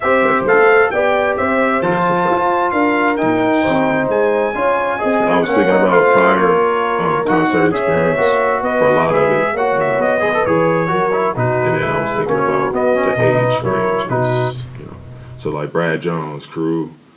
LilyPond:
<<
  \new Staff \with { instrumentName = "trumpet" } { \time 4/4 \tempo 4 = 132 e''4 f''4 g''4 e''4 | a''2 f''4 g''4~ | g''4 gis''2. | fis''4 f''4 cis''2 |
fis''4 e''2 dis''4 | e''4 fis''8 e''8 dis''4 cis''4~ | cis''4 b'2 cis''4 | dis''2 cis''4 b'4 | }
  \new Staff \with { instrumentName = "horn" } { \time 4/4 c''2 d''4 c''4~ | c''2 ais'2 | c''2 cis''4 dis''4 | cis''4 c''4 ais'2~ |
ais'8 c''8 cis''2 b'4~ | b'4 cis''4. b'4. | ais'4 fis'4 gis'4 fis'4~ | fis'4 b'4 ais'4 fis'4 | }
  \new Staff \with { instrumentName = "trombone" } { \time 4/4 g'4 a'4 g'2 | f'2. dis'4~ | dis'2 f'4 gis'4 | cis'8 dis'8 f'2. |
fis'4 gis'4 fis'2 | gis'4 fis'4. gis'16 a'16 gis'4 | fis'8 e'8 dis'4 e'4 cis'4 | b8 cis'8 dis'4 e'4 dis'4 | }
  \new Staff \with { instrumentName = "tuba" } { \time 4/4 c'4 a4 b4 c'4 | f4 f'4 d'4 dis'4 | c'4 gis4 cis'4 c'4 | ais4 a4 ais2 |
dis'4 cis'8 b8 ais4 b4 | gis4 ais4 b4 e4 | fis4 b,4 gis4 ais4 | b4 b,4 fis4 b,4 | }
>>